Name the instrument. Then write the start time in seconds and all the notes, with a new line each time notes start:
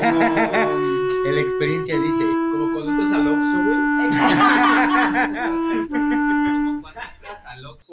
clarinet
0.00 E4
0.49 F#4
1.88 E4
2.81 D4
5.39 E4
5.88 D4